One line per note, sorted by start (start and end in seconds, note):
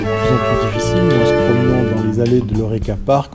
0.00 0.70 A3
0.00 0.37 A4
0.00 0.73 C#5
0.00 0.71 E5
0.37 0.72 G4
0.71 2.13 D4
0.71 2.12 F4
0.71 2.12 A4
0.71 2.11 D5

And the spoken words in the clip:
est de plus en plus difficile, mais en se promenant dans les allées de l'Eureka Park,